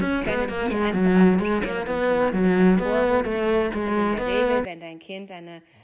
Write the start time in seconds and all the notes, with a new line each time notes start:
0.00 C#4
0.28 B3
0.48 A#3
0.70 G#3
0.93 F#3
1.39 G#3
1.64 A#3
1.86 B3
2.32 F#3
2.78 B3
3.24 A3
3.74 G#3
4.17 B3